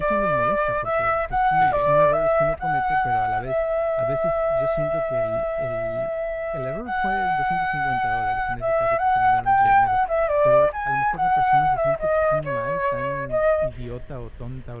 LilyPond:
\new Staff \with { instrumentName = "flute" } { \time 4/4 \tempo 4 = 140 d''2 e''4 fis''4 | d''4 e''4 fis''2 | e''1~ | e''1 |
fis''1 | e''4 fis''4 g''4 fis''8 e''8 | d''4 gis''4 fis''4. e''8 | dis''4 cis''2 dis''4 | }